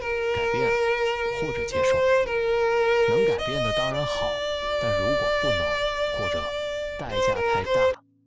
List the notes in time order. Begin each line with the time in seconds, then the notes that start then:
0.00 A#4
1.71 C5
2.26 A#4
3.38 D#5
3.94 D5
7.10 C5
7.35 A#4
7.65 C5